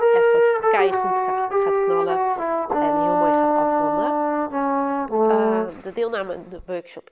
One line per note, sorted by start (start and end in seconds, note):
0.00 0.59 A#4
0.62 0.77 A4
0.77 0.91 G4
0.91 1.50 F#4
1.50 2.08 G4
2.08 2.38 F#4
2.38 2.68 E4
2.72 4.50 D4
4.50 5.08 C#4
5.08 5.68 A3